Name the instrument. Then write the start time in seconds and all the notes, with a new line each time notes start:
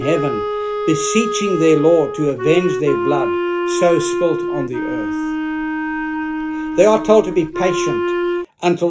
clarinet
0.00 G#4
2.36 F#4
2.83 F4
4.70 D#4
7.52 F4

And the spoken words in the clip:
heaven, beseeching their Lord to avenge their blood so spilt on the earth. They are told to be patient until